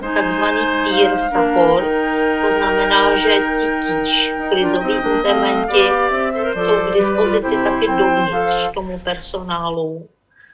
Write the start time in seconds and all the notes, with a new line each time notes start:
0.00 G#3 D#4 C5 G#5
0.90 F5
1.30 A#3 D4 A#4
1.74 D#3 D#4 G5
4.37 D#4
4.59 D4 F4
4.80 C4 D#4 D#5
5.01 A#3 D4
5.23 A3 C4 F5
5.67 B3 G4 D5
6.09 C4 E5
6.34 A4 C5
6.43 A#4
6.54 F3 A4 D5
6.97 G3 G4 B4
7.21 F4
7.40 C3 E4 G4 C5
7.84 C4 C5 G5
8.28 F3 A4 F5